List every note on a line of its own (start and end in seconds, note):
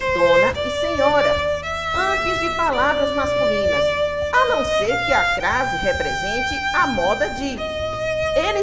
0.00 0.53 C5
0.54 1.62 D5
1.62 2.70 E5
2.72 4.33 D5
4.33 4.87 D#5
4.87 5.39 F5
5.39 7.55 G5
7.57 8.62 D#5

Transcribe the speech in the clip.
dona e senhora, antes de palavras masculinas, a não ser que a crase represente a moda de ele